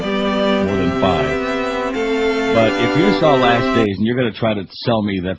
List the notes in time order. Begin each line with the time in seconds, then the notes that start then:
0.00 G3 B3 G4 D5
0.66 C3 C4 E5
1.29 B3
1.93 A3 A4 F5
2.57 B3 D4 G4
3.21 C4 E5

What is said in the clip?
more than five. But if you saw Last Days and you're going to try to sell me that